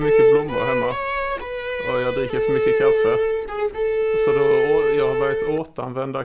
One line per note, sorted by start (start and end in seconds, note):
0.01 0.47 A4
0.48 0.91 B4
0.91 1.37 C#5
1.40 2.29 B4
2.29 3.45 A4
3.48 3.71 G#4
3.74 5.58 A4